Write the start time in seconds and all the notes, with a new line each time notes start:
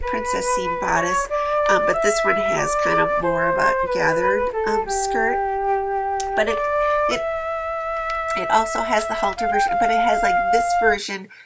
0.01 B4
0.94 C#5
1.29 D5
1.93 E5
2.57 D5
3.23 C5
3.86 B4
4.52 A4
4.85 G4
6.45 D5
7.10 E5
9.36 F5
9.52 G5
9.67 F5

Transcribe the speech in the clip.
princess seam bodice, um, but this one has kind of more of a gathered um, skirt. But it it it also has the halter version, but it has like this version